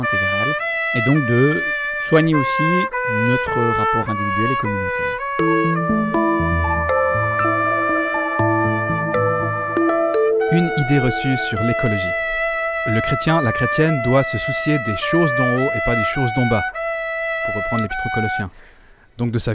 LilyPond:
\new Staff \with { instrumentName = "trumpet" } { \time 4/4 \tempo 4 = 104 d''4 e''4 d''2 | c''4 b'4 a'4 cis''4 | b'4 cis''4 d''2~ | d''1~ |
d''2 fis''2 | e''2. d''4 | e''2 d''4 e''4 | fis''4 e''2 fis''4 | }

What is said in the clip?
intégrale, et donc de soigner aussi notre rapport individuel et communautaire. Une idée reçue sur l'écologie. Le chrétien, la chrétienne doit se soucier des choses d'en haut et pas des choses d'en bas, pour reprendre l'épître aux Colossiens donc de sa